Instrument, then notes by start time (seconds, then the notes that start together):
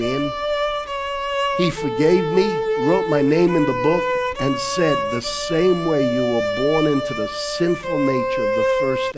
violin
0.00 D5
0.86 C#5
1.75 A4
3.47 B4
4.35 C#5
5.22 D5
7.82 C5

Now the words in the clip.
in. He forgave me, wrote my name in the book, and said, The same way you were born into the sinful nature of the first